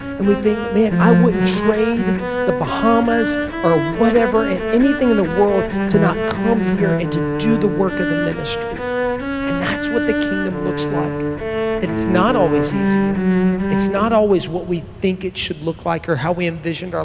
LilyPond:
\new Staff \with { instrumentName = "cello" } { \time 4/4 \tempo 4 = 137 cis'8 c'8 ais4 f4 fis8 gis8 | ais8 fis8 b4 cis'4 d'4 | e'4 a8 b8 cis'8 a8 d'8 cis'8 | b8 a8 g8 e8 a8 g8 fis8 e8 |
d2 d'4 ais4 | b4 cis'4 d'2 | d2 a4 a,4 | d4 g4 fis4 g4 | }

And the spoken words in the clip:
And we think, man, I wouldn't trade the Bahamas or whatever, anything in the world to not come here and to do the work of the ministry. And that's what the kingdom looks like. That it's not always easier. It's not always what we think it should look like or how we envisioned our